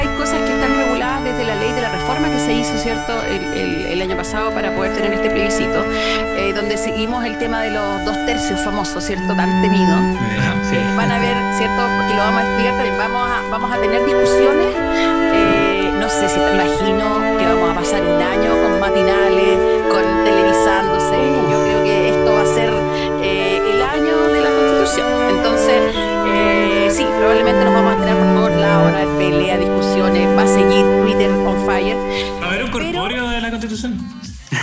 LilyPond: <<
  \new Staff \with { instrumentName = "violin" } { \time 4/4 \tempo 4 = 59 e''4 fis''2. | e''2. fis''4~ | fis''4 a''4 g''2~ | g''4. d''4 e''4 fis''8~ |
fis''8 e''4 d''2 cis''8~ | cis''8 d''2~ d''8 e''8 fis''8~ | fis''4. e''8. d''16 c''4 d''8~ | d''4 b'2. | }
  \new Staff \with { instrumentName = "violin" } { \time 4/4 a'1~ | a'1~ | a'2 b'2~ | b'2~ b'8 a'4.~ |
a'2 gis'8 a'4.~ | a'2.~ a'8 d''8~ | d''4 c''8 b'4 a'4.~ | a'4 g'2. | }
  \new Staff \with { instrumentName = "viola" } { \time 4/4 cis'4 d'2. | cis'2. d'4~ | d'1~ | d'4. g'4 e'4 d'8~ |
d'8 cis'4 d'8 e'8 fis'4 e'8~ | e'8 fis'2~ fis'8 g'8 a'8~ | a'8 d'4 e'2 d'8~ | d'1 | }
  \new Staff \with { instrumentName = "cello" } { \time 4/4 a4 d2. | a2. d'4~ | d'4 fis4 g2~ | g4. b4 cis'4 d'8~ |
d'8 a4 b4 a4.~ | a8 d2. d'8 | cis'8 b8 a8 gis4 a8 g8 fis8 | e8 d8 g2. | }
>>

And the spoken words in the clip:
hay cosas que están reguladas desde la ley de la reforma que se hizo, ¿cierto?, el, año pasado para poder tener este plebiscito, eh, donde seguimos el tema de los dos tercios famosos, ¿cierto?, tan temido. Eh, eh, van a ver, ¿cierto?, que lo vamos a explicar también, vamos a, vamos a tener discusiones, no sé si, imagino que vamos a pasar un año con matinales, con televisándose, yo creo que esto va a ser el año de la constitución. Entonces, eh, sí, probablemente nos vamos a enterar por todos lados, van a haber peleas, discusiones, va a seguir Twitter on fire. ¿Va a haber un corpóreo de la Constitución?